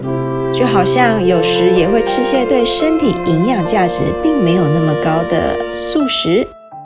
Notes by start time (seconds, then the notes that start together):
0.00 C3 E4 G4 C5
1.21 F3 F4 A4
1.82 G3 A#4
2.40 A3 C5
3.03 F3
3.59 A#3 D5
4.22 A#4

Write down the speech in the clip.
就好像有时也会吃些对身体营养价值并没有那么高的素食，